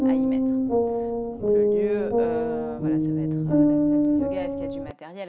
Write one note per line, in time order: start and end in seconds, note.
0.00 0.69 C4
0.69 1.39 A#3
1.41 2.11 G#3
2.11 2.79 A#3
2.79 3.49 D#3
3.49 4.18 D4
4.18 4.88 C#4